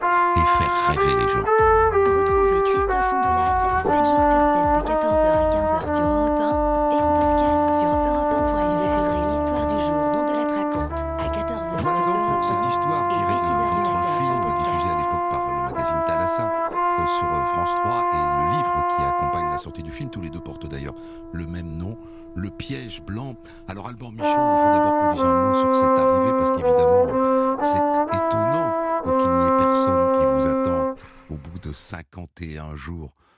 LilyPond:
\new Staff \with { instrumentName = "trombone" } { \time 4/4 \tempo 4 = 62 f'4 g'8 a'8 g'4 fis'4 | d'4 dis'4 d'2~ | d'2.~ d'16 e'8.~ | e'16 f'2.~ f'8.~ |
f'16 e'4 f'2~ f'8.~ | f'16 e'2.~ e'8.~ | e'4 d'4 c'4. b8 | c'8 d'8 e'4 c'2 | }